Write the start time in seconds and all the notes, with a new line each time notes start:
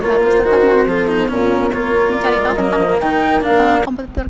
0.00 A#3 F4 A#4 C#5
0.25 C5
0.43 D#3 F#4
0.86 F3 F4 A4
1.07 D#4
1.28 A#2 C#4 F4 A#4
1.71 A#3 F4 A#4 C#5
2.11 D5
2.35 G#3
2.54 F#3 A#3 D#5
2.77 F3
2.99 D#3 D#4 G5
3.41 D4 F5
3.47 A#3